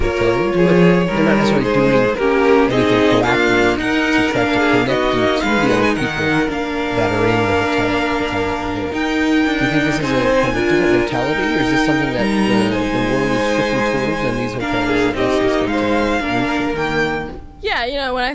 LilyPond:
<<
  \new Staff \with { instrumentName = "violin" } { \time 4/4 \tempo 4 = 111 cis''2. c''4 | ais'4 dis''4 f''4 fis''4 | f''4 dis''4 f''8 fis''16 gis''16 fis''4 | f''1~ |
f''8 g''2 gis''4.~ | gis''8 g''2 ais''4 gis''8~ | gis''2. f''4 | dis''4 f''2 g''4 | }
  \new Staff \with { instrumentName = "violin" } { \time 4/4 ais'4 gis'4 ais'4 gis'4 | g'4 gis'4 f'4 ais'4~ | ais'8 gis'8 fis'4 b'4 ais'4~ | ais'1~ |
ais'2~ ais'8 c''4 ais'8~ | ais'2.~ ais'8 c''8~ | c''2. ais'8 gis'8 | g'4 c''4 ais'2 | }
  \new Staff \with { instrumentName = "viola" } { \time 4/4 f'2 dis'2 | cis'4 dis'4 ais4 dis'4 | d'4 dis'2. | d'1~ |
d'8 dis'2. f'8~ | f'8 dis'2.~ dis'8~ | dis'2. d'4 | dis'2 d'4 ais4 | }
  \new Staff \with { instrumentName = "cello" } { \time 4/4 ais4 f4 g4 gis4 | ais4 c'4 d'4 dis'4 | ais4 b8 ais8 gis4 dis4 | ais1~ |
ais8 dis'4 d'4 c'4 d'8~ | d'8 dis'2 g4 gis8~ | gis2. ais4 | c'8 ais8 gis4 ais4 dis4 | }
>>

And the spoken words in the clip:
hotel rooms, but they're not necessarily doing anything proactively to try to connect you to the other people that are in the hotel at the time that you're there. Do you think this is a kind of a different mentality, or is this something that the the world is shifting towards, and these hotels will also start to kind of move towards? Yeah, you know, when I